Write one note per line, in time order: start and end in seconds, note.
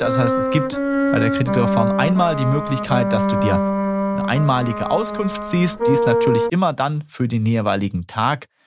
0.00 0.70 C4
0.70 1.43 C#4
1.45 2.14 G3
2.14 2.86 G#3
2.88 4.32 G3
4.33 5.78 G#3
5.78 6.50 A#3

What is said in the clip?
Das heißt, es gibt bei der Kreditreform einmal die Möglichkeit, dass du dir eine einmalige Auskunft ziehst. Die ist natürlich immer dann für den jeweiligen Tag